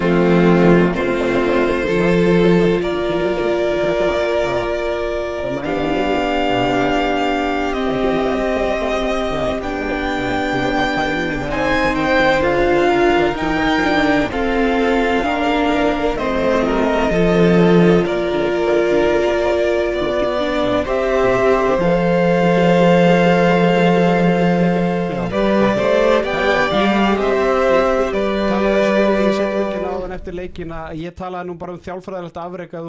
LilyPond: <<
  \new Staff \with { instrumentName = "violin" } { \time 4/4 \tempo 4 = 64 f'4 c''2 d''4~ | d''2 f''2~ | f''16 dis''2 g''4.~ g''16~ | g''16 gis''8 g''8 f''4 g''4 f''8.~ |
f''4~ f''16 dis''2 d''8.~ | d''2~ d''16 e''4 f''8.~ | f''2. d''4 | g''8 f''8 e''4 d''2 | }
  \new Staff \with { instrumentName = "violin" } { \time 4/4 c'4 f'4 a'4 ais'4~ | ais'2 g'2~ | g'1~ | g'16 c''4. ais'4. a'8.~ |
a'16 ais'4 c''8 ais'8 a'4 ais'8.~ | ais'4~ ais'16 d''4 c''4.~ c''16~ | c''2. b'8 c''8 | d''4 c''4 b'2 | }
  \new Staff \with { instrumentName = "viola" } { \time 4/4 a4 c'4 f'2~ | f'2 d'2~ | d'16 c'2 d'4.~ d'16~ | d'16 dis'4 f'4 dis'8 d'8 c'8.~ |
c'16 d'4 c'4 f'4.~ f'16~ | f'4.~ f'16 d'8 g'4 a'8.~ | a'2. g'4~ | g'1 | }
  \new Staff \with { instrumentName = "cello" } { \time 4/4 f4 a4 f4 ais4~ | ais2 b2~ | b16 c'2 b4.~ b16~ | b16 c'4 d'4 dis'4 f'8.~ |
f'16 ais4 a4 f4 ais8.~ | ais4~ ais16 b4 c'4 f8.~ | f2. g8 a8 | b8 g8 c'4 g2 | }
>>